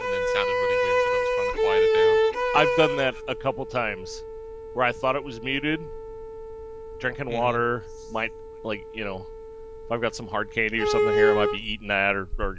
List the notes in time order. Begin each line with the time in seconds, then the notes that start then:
0.00 B4
1.56 A4
2.34 B4
3.10 A4
10.78 G#4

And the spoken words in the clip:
and then sounded really weird because I was trying to quiet it down. I've done that a couple times where I thought it was muted. Drinking Mhm. water might like you know, I've got some hard candy or something here, I might be eating that or or